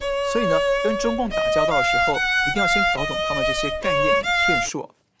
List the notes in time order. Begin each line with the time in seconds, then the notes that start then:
0.00 C#5
1.30 D#5
1.70 F5
2.13 F#5
2.55 F5
2.96 D#5
3.82 C#5
4.23 F5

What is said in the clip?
所以呢，跟中共打交道的时候，一定要先搞懂他们这些概念与骗术。